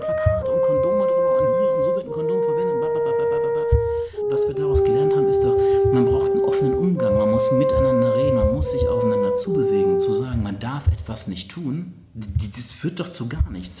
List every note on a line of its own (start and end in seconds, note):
0.00 0.41 D#5
0.41 2.06 C5
2.06 4.12 A#4
4.13 4.52 G#4
4.52 6.95 G4
6.95 8.59 C5
8.63 9.45 B4
9.45 10.27 G4